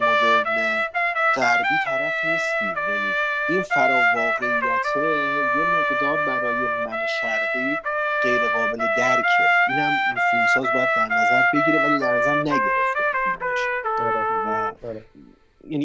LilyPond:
\new Staff \with { instrumentName = "trumpet" } { \time 4/4 \tempo 4 = 130 d''4 e''4 f''8 e''8 f''8 g''8 | e''2 d''2 | f''4 e''8 d''8 c''8 d''4.~ | d''2. e''4~ |
e''4 d''2 e''4 | f''4 g''4 f''4 e''4 | f''4 e''4 d''4 c''4 | d''8 c''8 b'4 a'2 | }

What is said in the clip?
مدرن غربی طرف نیستیم. یعنی این فراواقعیت یه مقدار برای من شرقی غیر قابل درکه. اینم این فیلمساز باید در نظر بگیره ولی در نظر نگرفته تو فیلمش. آره. و آره. یعنی